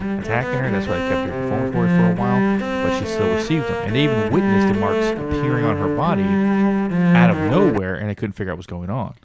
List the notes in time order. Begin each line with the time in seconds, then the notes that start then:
0.00 G3
0.22 A3
0.41 B3
0.66 G3
0.86 C4
1.29 C3
1.73 F3
2.17 G3
2.60 C4
3.02 A3
3.45 A#3
3.89 A3
4.31 G3
4.74 A3
5.17 D3
6.05 G3
6.89 F3
7.32 D#3
7.52 D3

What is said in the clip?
attacking her. That's why they kept her in the reformatory for a while. But she still received them. And they even witnessed the marks appearing on her body out of nowhere, and I couldn't figure out what's going on.